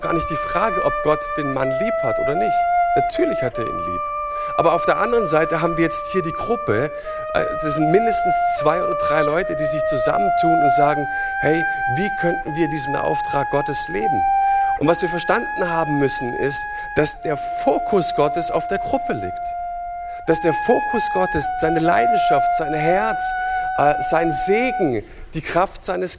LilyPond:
\new Staff \with { instrumentName = "flute" } { \time 4/4 \tempo 4 = 77 d''2 e''4 f''4 | e''8 d''2.~ d''8~ | d''4 dis''4 f''4 d''4 | dis''4 f''4 g''2 |
gis''2 g''4 gis''4~ | gis''2 f''2~ | f''2 gis''4. fis''8 | f''4 fis''2. | }